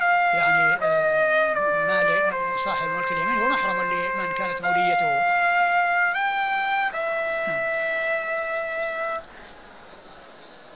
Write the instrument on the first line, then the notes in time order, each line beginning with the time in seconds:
trumpet
0.00 F5
0.80 D#5
1.54 D5
2.32 C5
4.62 F5
6.14 G5
6.93 E5